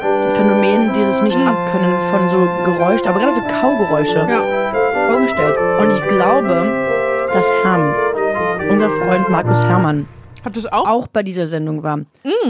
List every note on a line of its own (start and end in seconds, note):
0.00 0.88 G3
0.00 0.87 D4
0.00 0.85 B4
0.00 1.29 G5
0.85 1.30 C4
0.85 1.29 E4
0.85 3.42 C5
1.29 2.56 F3
1.29 3.44 F4
1.29 2.79 A5
2.56 3.20 F4
2.79 3.01 G5
3.03 4.29 A5
3.20 3.41 E4
3.42 3.63 D4
3.42 4.06 E4
3.42 3.86 E5
3.65 3.86 C#4
3.86 4.07 D4
3.86 4.30 A4
4.06 4.27 F3
4.06 4.49 D4
4.27 4.70 G3
4.27 4.72 B4
4.27 4.72 G5
4.50 4.93 E4
4.72 4.93 A3
4.72 4.91 C5
4.72 5.16 F5
4.91 5.13 B3
4.91 5.11 D4
4.91 5.34 G4
5.11 5.35 C4
5.11 5.33 E4
5.11 5.56 E5
5.36 5.58 A3
5.36 5.45 F4
5.36 6.02 C5
5.45 5.56 G4
5.56 5.79 F3
5.56 5.99 A4
5.56 6.42 D5
5.79 6.00 D3
6.00 6.43 G3
6.00 7.29 G4
6.00 6.40 B4
6.40 6.86 C4
6.40 7.68 C5
6.40 7.28 E5
6.87 7.29 A#3
7.28 7.72 A3
7.28 8.13 F4
7.28 7.70 F5
7.71 7.94 A#3
7.71 8.36 A#4
7.71 8.14 D5
7.94 8.15 A3
8.13 8.37 G3
8.13 8.34 D#4
8.13 8.59 D#5
8.34 8.59 F3
8.34 8.55 F4
8.34 8.57 A4
8.57 9.00 D#3
8.57 8.99 G4
8.57 9.21 A#4
8.57 8.79 D5
8.79 9.43 C5
8.99 9.42 F3
8.99 9.31 F4
9.21 9.42 A4
9.33 9.44 D#4
9.42 9.85 A#2
9.42 9.87 D4
9.42 9.87 F4
9.42 9.90 A#4